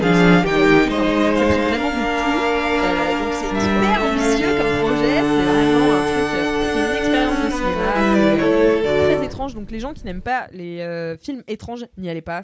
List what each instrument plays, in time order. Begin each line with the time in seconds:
0.00 cello F3, viola D4, violin G#4 F5
0.42 cello D#3, viola D#4, violin G4 G5
0.87 cello G#3, violin C5 D#5
1.34 violin F5
1.73 cello A#3, viola D4, violin A#4
3.50 cello G3, violin E5
3.97 cello A3, viola C#4, violin A4
4.18 violin F5
4.40 cello D3, viola D4
4.85 violin F#5
6.65 cello D4
7.29 cello C#4
7.50 cello B3, violin B4
7.73 cello A3
7.93 cello G3, viola E4, violin E5
8.13 violin D5
8.37 cello A3, violin A4 C#5
8.83 cello D3, viola F#4, violin D5